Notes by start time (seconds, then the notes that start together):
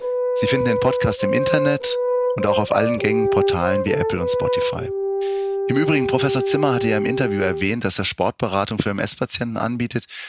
0.00 B4
1.18 C5
1.80 B4
2.37 C5
2.68 D5
2.98 G4
3.58 C5
3.86 A4
4.16 B4
4.77 G4